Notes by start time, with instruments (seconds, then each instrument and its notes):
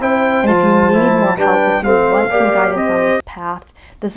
0.00 tuba C4, trombone E4, horn C5, trumpet G5
0.46 tuba F3, trombone F4, trumpet A5
0.93 trombone E4
1.36 tuba G3, trombone D4, horn B4, trumpet G5
1.83 tuba A3, trombone C4, horn C5, trumpet F5
2.29 tuba A#3, trombone G4, horn D5
2.74 tuba C4, horn C5, trumpet D#5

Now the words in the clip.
And if you need more help, if you want some guidance on this path, this